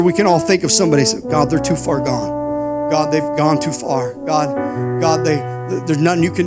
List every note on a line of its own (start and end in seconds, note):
0.00 0.59 E4
0.61 1.20 A3
1.22 1.48 B3
1.48 1.78 C#4
1.78 3.84 D4
3.84 4.13 B3
4.14 4.73 C#4
4.74 5.33 F#4